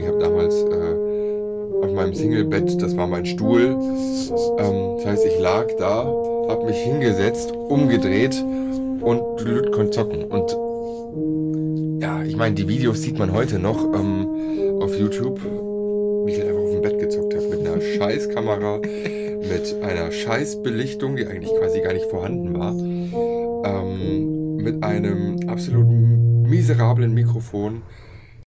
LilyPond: \new Staff \with { instrumentName = "tuba" } { \time 4/4 \tempo 4 = 70 gis2 g8 dis8 f4 | c'4 ais4 a4 ais4~ | ais4 c'4. ais8 gis4 | ais4 dis2. |
dis'4 g4 gis2~ | gis1~ | gis4 a4 f4 ais4 | dis4 f4 ais,2 | }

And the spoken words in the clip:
Ich habe damals äh, auf meinem Singlebett, das war mein Stuhl. Ähm, das heißt, ich lag da, habe mich hingesetzt, umgedreht und Lüt konnte zocken. Und ja, ich meine, die Videos sieht man heute noch ähm, auf YouTube, wie ich halt einfach auf dem Bett gezockt habe. Mit einer Scheißkamera, mit einer Scheißbelichtung, die eigentlich quasi gar nicht vorhanden war. Ähm, mit einem absolut miserablen Mikrofon.